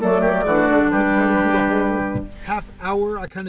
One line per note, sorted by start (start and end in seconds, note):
0.00 0.45 F#3
0.00 0.45 A3
0.00 0.21 A4
0.00 0.90 D5
0.21 0.43 G4
0.45 0.67 E3
0.45 2.28 D4
0.45 0.90 F#4
0.70 0.91 D3
0.90 2.26 G3
0.90 2.25 G4
0.90 2.25 B4